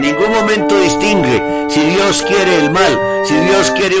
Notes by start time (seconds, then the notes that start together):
0.00 C#4 E4 A4 E5
0.54 D4 F#5
2.19 A#3 A#4 G5
2.46 A3 C5
2.73 G3 G4 D5 A#5
3.27 C4 D#5 A5